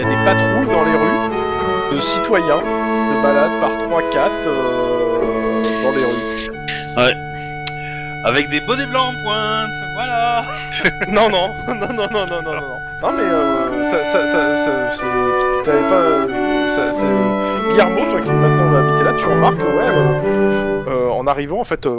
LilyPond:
<<
  \new Staff \with { instrumentName = "oboe" } { \time 4/4 \tempo 4 = 92 a'4 cis''4 dis''4 e''8 dis''8 | cis''2 b'2 | cis''2 fis''2~ | fis''1~ |
fis''1 | e''4 fis''2 d''4 | e''4 fis''4 e''2 | d''2 c''4 b'4 | }
  \new Staff \with { instrumentName = "saxophone" } { \time 4/4 e'4 a'2 b'4 | a'2 b'2 | a'1~ | a'1~ |
a'1~ | a'2. b'4 | a'8 g'8 fis'4 b'4 a'8 e'8 | fis'4. g'8 a'8 fis'8 g'4 | }
  \new Staff \with { instrumentName = "horn" } { \time 4/4 cis'4 e'4 fis'4 e'4~ | e'1~ | e'2 d'2~ | d'1~ |
d'1 | e'4 d'2 fis'4 | e'4 d'2 cis'4 | a2 d'2 | }
  \new Staff \with { instrumentName = "double bass" } { \time 4/4 a,4 a4 gis8 fis8 gis4 | a2 gis2 | a2 d2~ | d1~ |
d1 | cis'4 d'2 b4 | cis'4 d'4 g4 a4 | d4. e8 fis8 d8 g4 | }
>>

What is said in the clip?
a des patrouilles dans les rues de citoyens se baladent par 3-4 euh, dans les rues. Ouais. Avec des bonnets blancs en pointe, voilà. non, non, non, non, non, non, non, non, non. Non, mais euh, ça, ça, ça, ça- c'est- tu t'avais pas. euh, ça, c'est Guillermo, toi qui maintenant va habiter là, tu remarques, que, ouais, euh, euh, en arrivant en fait, euh,